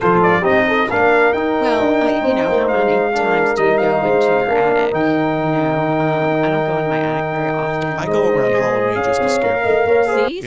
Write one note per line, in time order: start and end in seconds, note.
0.00 0.43 F3
0.00 0.42 F4
0.00 0.40 A4
0.00 0.20 C5
0.22 0.44 D5
0.40 0.88 C4
0.40 0.87 D#4
0.40 0.63 G4
0.40 0.89 D#5
0.67 0.89 A4
0.89 1.33 A#3
0.89 1.34 D4
0.89 2.21 A#4
0.89 1.32 F5
1.32 1.78 D#4
1.32 3.12 D#4
1.32 2.67 G5
1.79 2.21 D4
2.21 2.43 C4
2.21 3.10 C5
2.48 2.70 A#3
2.67 3.57 G#3
2.67 3.56 F5
3.12 3.56 D4
3.12 4.02 A#4
3.56 4.02 G3
3.56 4.46 D#4
3.56 3.77 D#5
3.77 4.89 F5
4.02 4.47 G#3
4.02 4.46 C5
4.48 4.91 A#3
4.48 4.90 D4
4.48 8.06 A#4
4.90 8.04 D#3
4.90 8.49 D#4
4.90 8.05 G5
8.04 8.94 G#3
8.04 8.96 C5
8.04 8.94 D#5
8.53 9.41 G#4
8.94 9.18 C#4
8.94 9.62 C#5
8.94 10.28 F5
9.20 9.42 C4
9.41 9.64 A#3
9.41 10.07 A#4
9.62 9.85 A3
9.62 9.85 D#5
9.85 10.28 A#3
9.85 10.08 C#5
10.07 10.28 G#4
10.07 10.28 C5